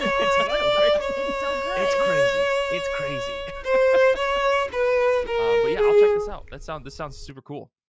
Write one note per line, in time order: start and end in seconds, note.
0.00 0.49 C#5
0.49 1.00 D5
1.00 3.63 C#5
3.64 4.16 C5
4.16 4.68 C#5
4.72 5.24 B4
5.26 5.76 A#4
5.76 6.29 G#4